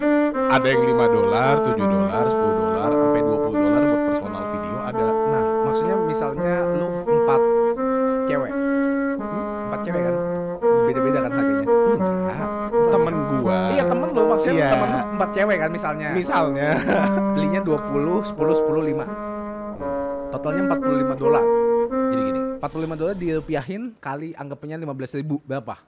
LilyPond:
\new Staff \with { instrumentName = "bassoon" } { \time 4/4 \tempo 4 = 85 d'8 c'8 ais4 a8 g8 a4 | d4 d'4 gis4 a4~ | a4 f4 ais4 c'4 | cis'4 gis4 f4 ais8 c'8 |
cis'8 ais8 fis8 gis8 ais8 gis8 fis8 f8 | dis8 cis8 gis2 cis4 | g4 gis4 dis4 gis4 | cis4 cis'8 c'8 ais4 c'4 | }